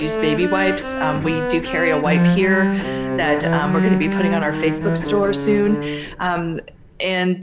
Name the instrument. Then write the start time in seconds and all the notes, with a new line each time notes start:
cello
0.00 A3
0.40 D4
0.81 C4
1.22 B3
1.65 C4
2.04 F3
2.39 G3
2.83 C3
3.22 D3
3.42 E3
3.61 F#3
4.02 G3
4.43 D#3
4.81 E3
5.03 D3
5.25 C#3
5.64 D3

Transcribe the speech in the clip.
use baby wipes. Um, we do carry a wipe here that um, we're going to be putting on our Facebook store soon. And